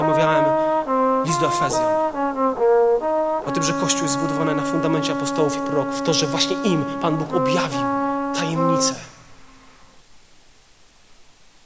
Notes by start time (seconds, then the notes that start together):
0.00 D#4
0.85 C4
1.27 F4
1.72 D#4
2.13 C#4
2.34 C4
2.57 A#3
3.00 D#4
3.44 C#4
7.29 C4
7.69 C#4
8.53 C4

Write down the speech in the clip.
omawiałem list do Efezjan. O tym, że Kościół jest zbudowany na fundamencie apostołów i proroków. To, że właśnie im Pan Bóg objawił tajemnicę